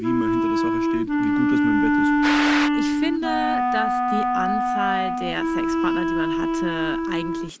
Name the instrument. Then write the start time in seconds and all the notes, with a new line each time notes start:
clarinet
0.00 E4
1.06 D4
3.20 B3
5.36 E4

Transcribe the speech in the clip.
wie man hinter der Sache steht, wie gut dass man im Bett ist. Ich finde, dass die Anzahl der Sexpartner, die man hatte, eigentlich